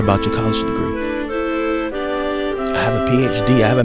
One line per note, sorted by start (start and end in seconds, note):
0.00 1.89 A3
0.00 0.96 C4
0.00 1.26 E4
0.00 0.93 A4
0.93 1.25 B4
1.01 1.32 D4
1.26 1.92 E4
1.26 1.90 A4
1.26 1.91 C5
1.89 2.53 B3
1.89 2.56 D4
1.89 3.82 G4
1.89 2.55 D5
2.53 3.17 C4
2.53 3.19 C4
2.53 3.21 E5
3.20 3.82 B3
3.20 3.82 D4
3.20 3.82 D5